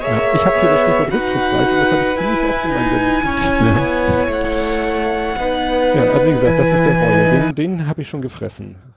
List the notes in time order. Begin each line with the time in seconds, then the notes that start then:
0.00 A#3 G#4 C#5 E5
0.54 B3
1.06 D#4 F#4 B4 F#5
2.15 E4 G#5
2.69 D#4
3.23 C#4 C#5
3.78 B3
4.27 A3 F#5
5.37 B3 D#4 B4
6.44 E3 E4 G#5
7.00 D#4